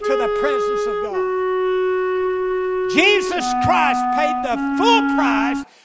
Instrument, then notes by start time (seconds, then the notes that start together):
clarinet
0.00 G#4
1.10 F#4
3.36 B3
4.51 C#4